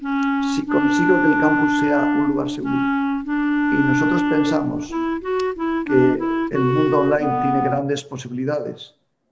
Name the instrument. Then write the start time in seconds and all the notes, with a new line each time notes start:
clarinet
0.00 C#4
0.65 D4
2.60 C#4
3.24 D4
4.88 E4
5.21 F#4
5.56 E4
5.85 D4
6.16 E4
6.51 F#4
7.17 B3